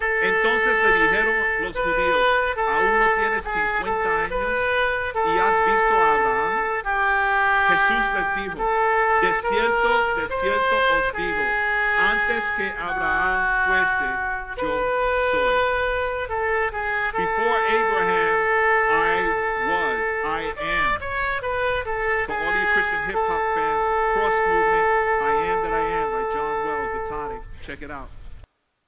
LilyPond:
\new Staff \with { instrumentName = "oboe" } { \time 4/4 \tempo 4 = 70 a'2 b'4 a'4 | gis'8 a'8 b'4 a'2 | g'2 a'4 ais'4 | c''4 gis'2 fis'4~ |
fis'4 b'2 a'8 gis'8 | a'1 | d''8 cis''8 b'8 a'8 gis'4 a'4~ | a'1 | }